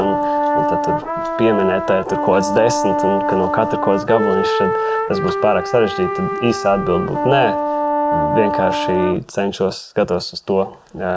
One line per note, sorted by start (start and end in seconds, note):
0.00 1.02 D4
1.04 2.06 E4
2.07 4.07 D4
4.07 5.09 A4
5.10 7.11 G4
7.11 9.15 D4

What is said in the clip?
Un, un tad tur pieminēt, ka tur kaut kāds desmit, un ka no katra kaut kāds gabaliņš, tad tas būs pārāk sarežģīti. Tad īsa atbilde būtu nē. Vienkārši cenšos skatos uz to,